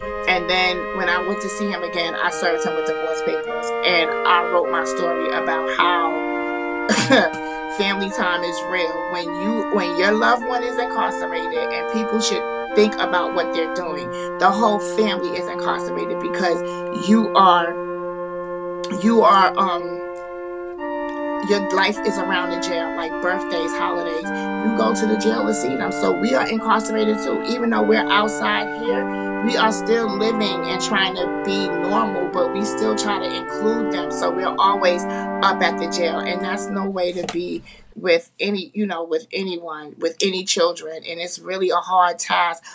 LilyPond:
<<
  \new Staff \with { instrumentName = "trumpet" } { \time 4/4 \tempo 4 = 52 dis''2 g''4 f''4 | dis''4 f''4 g''4 a''4 | ais''4 a''4 g''2 | a''1~ |
a''2 ais''4 a''4~ | a''4 g''4 f''4 e''4 | fis''4 b'4 c''4 b'4 | a'2 g'2 | }
  \new Staff \with { instrumentName = "saxophone" } { \time 4/4 c''2 dis''4 d''4 | c''4 ais'2 c''4 | d''4 a'4 d''4 c''4~ | c''1~ |
c''2 d''4 e''4 | d''4 ais'4 a'2~ | a'4 g'4. fis'8 g'4~ | g'4 fis'4 d'2 | }
  \new Staff \with { instrumentName = "clarinet" } { \time 4/4 gis'2 ais'4. gis'8 | g'4 f'4 dis'4 f'4~ | f'2. e'4 | f'1~ |
f'2. e'4 | f'4 d'2 cis'4 | d'2 c'4 d'4 | e'4 d'8 c'8 ais2 | }
  \new Staff \with { instrumentName = "bassoon" } { \time 4/4 gis2 dis4 ais4 | c'4 d'4 dis'2 | d'4 c'4 ais4 c'4 | f1~ |
f4 f'4 d'4 cis'4 | d'4 g4 d4 a4 | d4 g8 fis8 e4 d4 | c4 d4 g2 | }
>>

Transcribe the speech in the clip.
And then when I went to see him again, I served him with divorce papers and I wrote my story about how family time is real. When you when your loved one is incarcerated and people should think about what they're doing. The whole family is incarcerated because you are you are um your life is around the jail, like birthdays, holidays. You go to the jail to see them. So we are incarcerated too. Even though we're outside here, we are still living and trying to be normal, but we still try to include them. So we're always up at the jail. And that's no way to be with any you know with anyone with any children and it's really a hard task